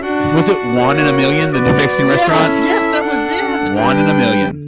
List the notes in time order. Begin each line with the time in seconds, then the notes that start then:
0.00 D4 F#4 F#5
0.78 A#3 C#5
1.52 B3 B4 D5
2.28 C#4 E4 A4 E5
3.01 D4 F#5
3.40 C#4
3.57 D4
3.75 G3 B4 G5